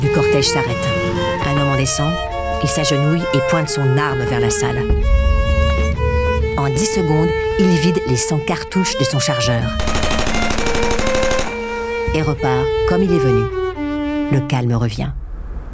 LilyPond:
\new Staff \with { instrumentName = "violin" } { \time 4/4 \tempo 4 = 131 gis'4 ais'8 cis''4 c''8 cis''4 | dis''4 cis''2 c''4 | gis'2. cis''4~ | cis''4 b'4 a'2~ |
a'2. ais'8 c''8 | d''4 dis''4. f''8 ais'4 | c''4 ais'2 a'4~ | a'8 g'4 fis'8 d'2 | }